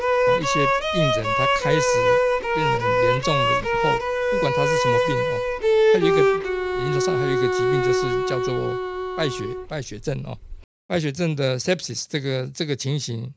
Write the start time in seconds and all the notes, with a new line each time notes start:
0.00 B4
0.42 C#5
0.81 D#5
1.23 C#5
1.60 B4
2.42 A#4
2.79 B4
3.22 C#5
3.63 A#4
3.99 B4
5.61 A4
6.00 G4
6.44 F#4